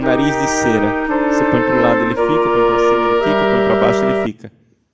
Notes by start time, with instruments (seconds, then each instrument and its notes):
0.00 clarinet D#4, bassoon D#4, oboe G4, flute A#4
1.07 bassoon D4, oboe A4, flute C5
1.64 bassoon C4
2.15 bassoon A#3, clarinet F4, oboe A#4, flute D5
3.19 bassoon G3, clarinet G4, flute E5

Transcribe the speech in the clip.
nariz de cera. Você põe para o lado, ele fica, põe para cima, ele fica, põe para baixo, ele fica.